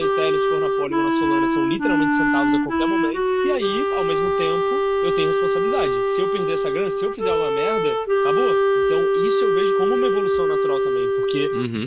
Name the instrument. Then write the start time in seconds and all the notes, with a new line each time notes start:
clarinet
0.00 G4
0.89 E4
1.78 D4
2.68 E4
3.12 F#4
3.58 G4
7.18 A4
8.06 G4